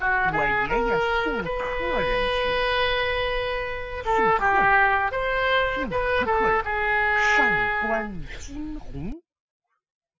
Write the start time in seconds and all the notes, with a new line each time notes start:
0.00 F#4
0.32 G#4
0.68 A#4
1.44 B4
4.05 A4
4.40 G4
5.11 C5
5.91 B4
6.26 A4
6.64 G#4